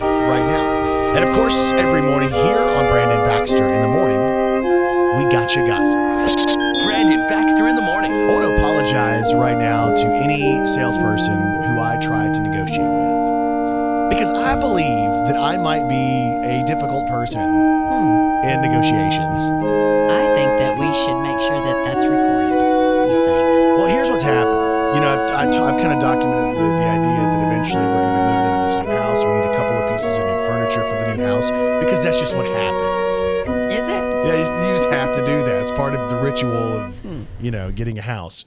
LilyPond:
<<
  \new Staff \with { instrumentName = "flute" } { \time 4/4 \tempo 4 = 52 dis''2 f''4 dis''4 | gis''2 g''4 gis''4 | f''4 g''2 f''4~ | f''2. g''4~ |
g''4 gis''2 fis''4 | gis''4 fis''2 gis''4 | fis''4 e''2 dis''4 | cis''4 dis''2. | }
  \new Staff \with { instrumentName = "violin" } { \time 4/4 ais'4 c''4 d''4 c''4~ | c''4 ais'2 c''4 | ais'1~ | ais'1~ |
ais'4 c''4 cis''4. b'8~ | b'4 cis''4 b'2 | ais'4 b'4 cis''4 b'4 | ais'4 b'2. | }
  \new Staff \with { instrumentName = "saxophone" } { \time 4/4 g'2 gis'4 g'4 | f'2 dis'2 | d'4 dis'2 d'4~ | d'2. dis'4~ |
dis'2 e'4 fis'4 | e'2 dis'4 e'8 dis'8 | cis'4 gis'4 fis'2~ | fis'1 | }
  \new Staff \with { instrumentName = "tuba" } { \time 4/4 dis'4 c'4 b4 c'4 | f'4 d'4 dis'4 gis4 | ais8 gis8 g8 f8 dis4 ais4~ | ais2. dis'4 |
dis4 gis4 cis'4 dis'4 | e'4 a4 b4 e4 | fis4 gis4 ais4 b4 | fis4 b2. | }
>>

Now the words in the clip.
right now. And of course, every morning here on Brandon Baxter in the morning, we got you gossip. Brandon Baxter in the morning. I want to apologize right now to any salesperson who I try to negotiate with because I believe that I might be a difficult person hmm. in negotiations. I think that we should make sure that that's recorded. You saying that. Well, here's what's happened. You know, I've, I t- I've kind of documented the, the idea that eventually we're going to be moving into this new house. We need a couple of pieces of new furniture for the new house because that's just what happens. Is it? Yeah, you just, you just have to do that. It's part of the ritual of, hmm. you know, getting a house.